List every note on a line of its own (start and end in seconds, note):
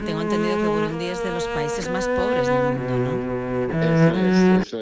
0.00 0.90 G#3
0.90 1.82 A#3
1.84 2.76 B3
2.76 3.68 B2
3.72 4.14 E3
4.14 4.60 F#3